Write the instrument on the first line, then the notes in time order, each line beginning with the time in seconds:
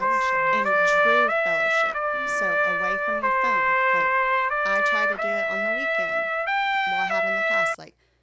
trumpet
0.00 C5
0.65 D5
1.28 E5
1.94 D5
3.22 C5
4.50 D5
5.17 E5
6.46 G5
7.09 E5